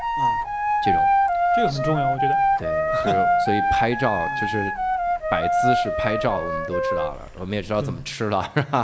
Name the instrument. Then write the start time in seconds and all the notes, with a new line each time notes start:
flute
0.00 A#5
0.44 G#5
0.84 G5
1.28 F5
1.75 D#5
1.94 F5
2.16 G5
2.61 D#5
3.04 F5
3.44 G5
3.89 G#5
4.76 F#5
4.97 F5
5.20 D#5
5.41 F5
5.84 D#5
6.28 C#5
6.70 C5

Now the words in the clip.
啊，这种这个很重要，我觉得。对，就是所以拍照就是摆姿势拍照，我们都知道了，我们也知道怎么吃了，是吧？